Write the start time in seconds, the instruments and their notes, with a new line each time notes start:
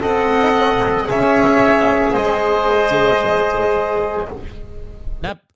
0.00 double bass C4, trombone A4, oboe D#5, violin F#5
1.06 double bass C#4, trombone G#4, oboe C#5, violin E5
2.12 double bass G#3, oboe C5, violin D#5